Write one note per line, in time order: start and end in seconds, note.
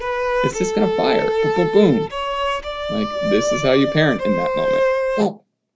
0.00 0.52 B4
0.53 2.10 A4
2.10 2.62 C#5
2.63 4.19 D5
4.19 5.22 C5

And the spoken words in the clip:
It's just gonna fire. Boom, boom, boom. Like this is how you parent in that moment.